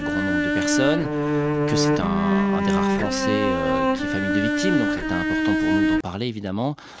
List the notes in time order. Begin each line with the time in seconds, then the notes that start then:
0.00 D4
1.03 D3
2.00 G3
3.02 C4
3.98 D4
5.00 D#4